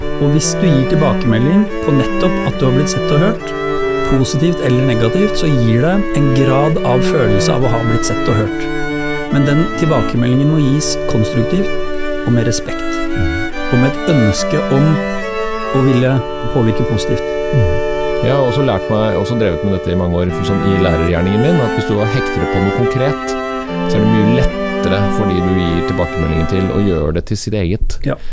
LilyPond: <<
  \new Staff \with { instrumentName = "violin" } { \time 4/4 \tempo 4 = 71 d''2 cis''4 d''4 | e''4 d''2 cis''4 | d''4 e''4 fis''4 e''4 | d''2. e''8 fis''8 |
g''8 fis''8 e''2 d''4~ | d''1 | e''4 fis''4 g''8 f''8 e''4 | d''2 e''2 | }
  \new Staff \with { instrumentName = "violin" } { \time 4/4 a'1~ | a'1~ | a'1~ | a'1 |
d''2 cis''4 a'4~ | a'1 | g'4 a'4 g'2 | a'4 g'2. | }
  \new Staff \with { instrumentName = "viola" } { \time 4/4 fis'2 e'4 fis'4 | g'4 fis'2 e'4 | fis'4 e'4. d'4 cis'8 | fis'2. e'4 |
d'4 b'4 a'8 g'8 fis'4~ | fis'1 | b4 c'4 d'4 c'4~ | c'4 b4 c'4 b4 | }
  \new Staff \with { instrumentName = "cello" } { \time 4/4 d8 e8 fis8 g8 a8 g8 fis8 e8 | d8 cis8 d2 a4 | fis8 e8 d8 cis8 d4 a,4 | d2 d'4 cis'4 |
b8 a8 g4 a4 d4~ | d1 | e4 a4 b4 c'4 | f4 g4 c2 | }
>>